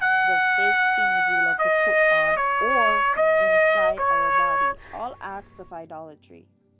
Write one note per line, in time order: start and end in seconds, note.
0.00 1.58 F#5
1.58 2.36 D#5
2.36 3.15 C#5
3.15 3.94 D#5
3.97 4.76 C#5